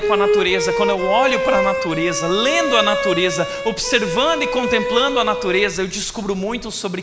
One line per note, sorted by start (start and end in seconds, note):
0.00 0.48 G#4
0.49 0.97 A#4
0.97 1.89 C5
1.89 3.79 C#5
3.83 5.73 B4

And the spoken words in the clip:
com a natureza, quando eu olho para a natureza, lendo a natureza, observando e contemplando a natureza, eu descubro muito sobre